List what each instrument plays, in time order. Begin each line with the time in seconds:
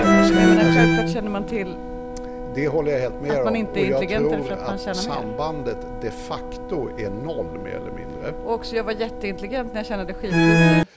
0.00 cello G3, viola E4, violin B4 E5
0.31 cello F#3, violin F#5
0.59 cello E3, violin G5
1.09 cello B3, viola D#4, violin F#5
10.31 cello E3, viola E4, violin G#5
10.58 viola D#4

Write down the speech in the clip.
kan jag säga. Men jag menar, Alltså- självklart känner man till Det håller jag helt med Att man om. inte är och jag tror att man att tjänar mer. sambandet de facto är noll mer eller mindre. Och också jag var jätteintelligent när jag tjänade skitlite.